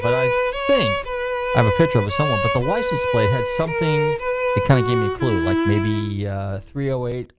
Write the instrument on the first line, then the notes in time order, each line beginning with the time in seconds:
violin
0.00 B4
0.52 C#5
1.04 B4
2.08 C#5
2.61 B4
3.67 A#4
4.19 B4
4.72 F#4
5.18 E4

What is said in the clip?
but I think I have a picture of it somewhere. But the license plate had something that kind of gave me a clue, like maybe uh, 308